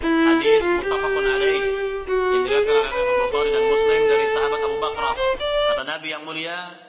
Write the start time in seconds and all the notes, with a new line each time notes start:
0.02 E4
0.43 A4
0.60 F4
0.82 G4
2.07 F#4
2.47 G#4
2.65 A4
2.90 B4
3.31 A4
4.94 A#4
5.16 C5
5.39 D5